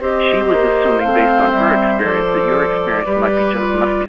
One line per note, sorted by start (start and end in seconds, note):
0.00 0.51 C4
0.00 1.02 G4
0.00 3.04 C5
0.00 0.99 D#5
0.51 1.02 A#3
0.99 1.53 A3
0.99 2.01 C4
0.99 1.50 F5
1.50 2.03 G3
1.50 2.01 E5
2.01 3.05 F3
2.01 3.03 A4
2.01 4.06 D5
3.04 4.06 G3
3.04 3.56 G4
3.04 4.06 B4
3.56 4.06 F4